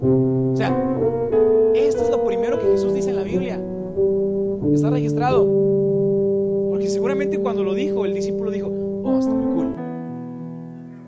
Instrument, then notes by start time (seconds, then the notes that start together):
tuba
0.01 C3
0.66 C4
1.00 A#3
1.30 A3
1.98 A#3
2.62 G3
3.31 F#3
3.94 G3
4.61 D3
5.29 G3
9.04 C4